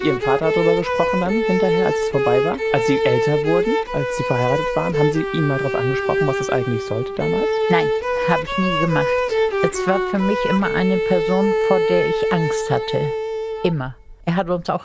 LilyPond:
\new Staff \with { instrumentName = "violin" } { \time 4/4 \tempo 4 = 140 fis'8 gis'8 a'4 b'4 a'4~ | a'4 gis'4 a'2 | gis'8 a'8 b'2~ b'8 a'8 | g'1~ |
g'8. a'2 b'4 cis''16~ | cis''8. b'4 a'8 g'8 fis'4 b'16~ | b'8. a'2.~ a'16~ | a'1 | }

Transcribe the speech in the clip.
Ihrem Vater darüber gesprochen dann hinterher, als es vorbei war? Als Sie älter wurden, als Sie verheiratet waren? Haben Sie ihn mal darauf angesprochen, was das eigentlich sollte damals? Nein, habe ich nie gemacht. Es war für mich immer eine Person, vor der ich Angst hatte. Immer. Er hat uns auch